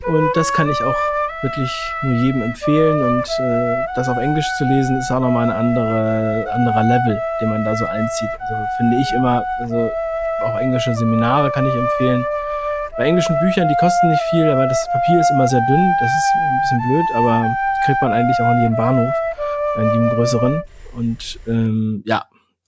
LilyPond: \new Staff \with { instrumentName = "flute" } { \time 4/4 \tempo 4 = 93 b'8 cis''8 d''4 e''2 | d''4 e''4 fis''2 | e''2 fis''4 e''4~ | e''4 fis''2 e''4~ |
e''4 d''2. | e''4 f''4 e''4 f''4 | g''2 a''4 g''4 | f''4 e''4 d''2 | }